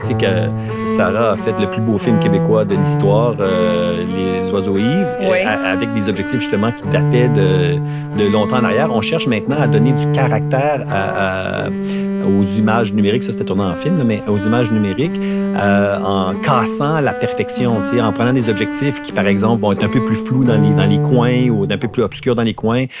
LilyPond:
\new Staff \with { instrumentName = "double bass" } { \time 4/4 \tempo 4 = 88 a,4 a4 fis4 e4 | d4 a4 ais4 b4 | cis'4 d'4 d2 | a2 d2 |
fis4 g2. | c'4 d'4 g2 | a4 b4 cis'4 d'4 | g4 a4 d2 | }